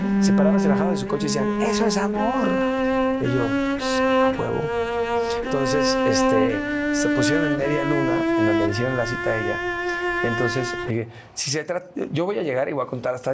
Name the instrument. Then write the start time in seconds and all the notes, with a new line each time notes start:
cello
0.00 G3
1.06 G#3
2.18 C4
3.24 C#4
3.79 C4
4.34 A#3
5.44 C4
6.50 D4
7.63 E4
8.69 F4